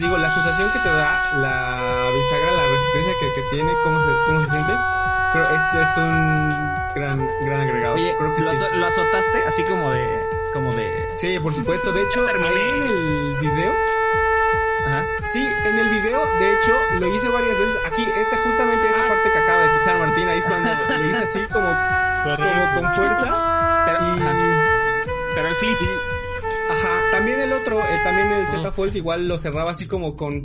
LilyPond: \new Staff \with { instrumentName = "oboe" } { \time 4/4 \tempo 4 = 67 fis'2 b'2 | ais'4 fis'2. | a'1~ | a'4 b'2 a'4~ |
a'4 gis'4 a'4 b'4 | a'1 | fis'4 g'8 f'8 e'4 a'4 | b'4. a'4. gis'4 | }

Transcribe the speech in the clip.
digo, la sensación que te da la bisagra, la resistencia que, que tiene, cómo se, cómo se siente, creo es, es un gran, gran agregado. Oye, creo que ¿lo, ¿lo azotaste? Así como de, como de... Sí, por supuesto. De hecho, ahí en el video, Ajá. Sí, en el video, de hecho, lo hice varias veces. Aquí, esta justamente esa ah. parte que acaba de quitar Martín, ahí es cuando le hice así como, como con fuerza. y, pero el flip. Ajá, también el otro, eh, también el Z Fold igual lo cerraba así como con